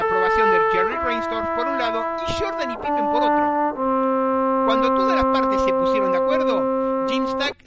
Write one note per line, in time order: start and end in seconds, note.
0.00 0.91 A4
0.91 2.79 E4
2.82 3.74 D4
3.74 7.49 C4